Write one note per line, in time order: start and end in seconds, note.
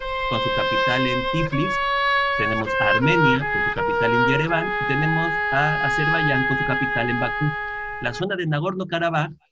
0.00 1.49 C5
1.51 2.64 C#5
2.65 3.01 C5
3.01 3.38 A#4
3.40 3.76 G#4
3.76 4.47 A#4
4.47 8.22 G#4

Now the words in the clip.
con su capital en Tiflis, tenemos a Armenia, con su capital en Yerevan, y tenemos a Azerbaiyán, con su capital en Bakú. La zona de Nagorno-Karabaj